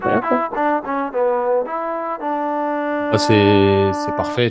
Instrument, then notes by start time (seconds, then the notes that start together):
trombone
0.01 F#4
0.23 E4
0.55 D4
0.85 C#4
1.12 B3
1.65 E4
2.20 D4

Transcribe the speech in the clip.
voilà quoi. Pour moi, c'est parfait,